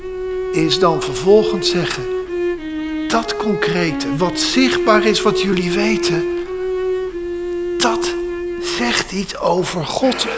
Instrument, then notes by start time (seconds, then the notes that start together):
viola
0.00 F#4
1.25 F4
1.93 F#4
2.28 F4
2.57 D#4
3.23 G#4
3.86 C#4
4.19 D#4
4.52 F4
5.16 F#4
5.49 F4
6.45 F#4
7.11 F4